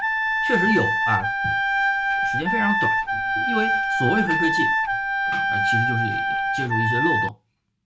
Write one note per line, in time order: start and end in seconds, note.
0.00 1.21 A5
1.21 2.42 G5
2.44 3.05 A5
3.05 4.26 G5
4.26 4.86 A5
4.86 6.67 G5
6.68 7.29 A5